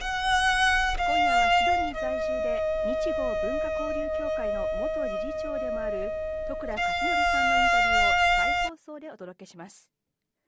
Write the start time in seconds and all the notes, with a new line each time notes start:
0.00 F#5
0.98 F5
1.93 D#5
6.76 F5